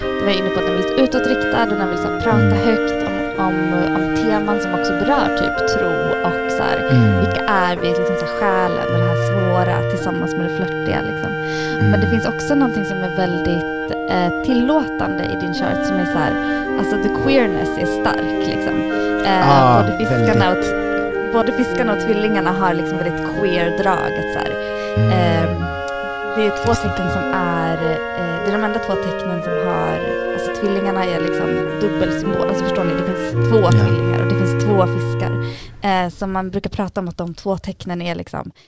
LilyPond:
<<
  \new Staff \with { instrumentName = "clarinet" } { \time 4/4 \tempo 4 = 54 dis''4 f''2 g''4 | f''2. d''4~ | d''4 g''2.~ | g''8 f''8 g''2.~ |
g''4 f''2 g''4~ | g''4 gis''4 dis''4 f''4~ | f''2 dis''4 cis''4~ | cis''4 c''4 ais'2 | }
  \new Staff \with { instrumentName = "clarinet" } { \time 4/4 g'4 c''8 gis'8 ais'2~ | ais'4 c''2 ais'4~ | ais'1~ | ais'2 d''4 g'4 |
c''2 ais'2~ | ais'4 c''2 cis''4~ | cis''2~ cis''8 c''4 ais'8~ | ais'4 a'4 f'2 | }
  \new Staff \with { instrumentName = "cello" } { \time 4/4 dis'2 d'4 dis'4 | d'4 c'2 f'4~ | f'4 dis'2.~ | dis'2 d'4 dis'4~ |
dis'2 d'4 dis'4~ | dis'2 gis'2~ | gis'4 ais'4. f'4. | fis'8 dis'8 c'8 cis'16 dis'16 cis'2 | }
  \new Staff \with { instrumentName = "tuba" } { \time 4/4 c'8 ais8 gis8 f8 ais4 dis4 | ais4 a2 ais4 | ais,4 dis2. | dis'4. d'8 c'8 b8 c'8 ais8 |
gis8 g8 gis8 f8 ais8 gis8 g8 f8 | dis4 gis2 cis'4~ | cis'8 c'8 ais8 gis8 g8 a8 ais4 | dis4 f4 ais,2 | }
>>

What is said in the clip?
du var inne på att den är väldigt utåtriktad och den vill så här, prata mm. högt om, om, om teman som också berör typ tro och så här, mm. vilka är vi, liksom så här, själen och det här svåra tillsammans med det flörtiga. Liksom. Mm. Men det finns också någonting som är väldigt eh, tillåtande i din chart som är så här, alltså the queerness är stark liksom. Eh, ah, både fiskarna och både fiskarna och tvillingarna har liksom väldigt queer drag. Att så här, eh, det är två tecken som är, eh, det är de enda två tecknen som har, alltså tvillingarna är liksom dubbelsymbol, alltså förstår ni, det finns två ja. tvillingar och det finns två fiskar. Eh, så man brukar prata om att de två tecknen är liksom,